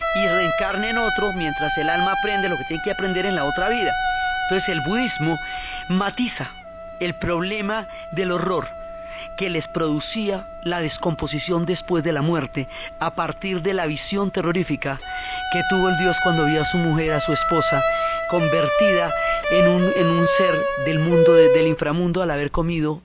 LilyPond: \new Staff \with { instrumentName = "violin" } { \time 4/4 \tempo 4 = 88 e''4 fis''4 g''2 | fis''1~ | fis''4.~ fis''16 e''2~ e''16~ | e''1~ |
e''1~ | e''2 fis''2~ | fis''4 e''2 d''4 | e''8 d''8 cis''2 b'4 | }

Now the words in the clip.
y reencarna en otro mientras el alma aprende lo que tiene que aprender en la otra vida. Entonces el budismo matiza el problema del horror que les producía la descomposición después de la muerte a partir de la visión terrorífica que tuvo el Dios cuando vio a su mujer, a su esposa, convertida en un, en un ser del mundo, del inframundo al haber comido